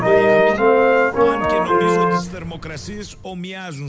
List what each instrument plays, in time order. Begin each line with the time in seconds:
0.00 tuba G3, trombone D#4, horn A#4, trumpet D#5
0.56 tuba A3, trombone C4, horn C5, trumpet F5
1.13 tuba A#3, trombone C#4, horn A#4, trumpet C#5
1.39 trombone D#4
1.67 tuba F3, trombone F4, horn A4, trumpet C5